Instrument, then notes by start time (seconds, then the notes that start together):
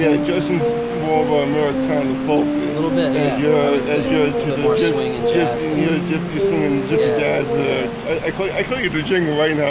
tuba
0.00 D4
0.57 A#3
1.13 B3
1.72 C4
2.29 D4
2.88 C4
3.43 B3
4.04 C4
4.31 A#3
4.59 A3
5.20 A#3
5.75 F3
6.37 G3
6.89 A3
7.46 A#3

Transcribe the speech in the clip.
Yeah, Justin's more of a Americana folk. A little bit. As Yeah. you're, as say. you're a little bit more swing and jazz. You're, gyp- you're swinging gypsy Yeah, jazz. Uh, yeah. I, I, call, I call you the jingle right now.